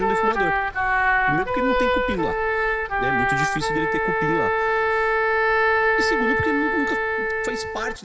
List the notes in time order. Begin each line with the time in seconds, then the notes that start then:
0.00 A4
0.34 G4
0.74 F#4
1.45 B4
2.17 A4
2.89 G4
3.60 A4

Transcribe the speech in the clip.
de um defumador. Primeiro porque não tem cupim lá. É muito difícil dele ter cupim lá. E segundo, porque nu- nunca fez parte